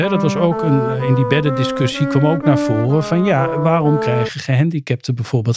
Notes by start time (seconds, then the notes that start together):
0.00 G3
0.49 A3
0.98 B3
1.43 C4
1.92 C#4
2.40 D4
2.88 G#3
3.34 E3
3.82 A3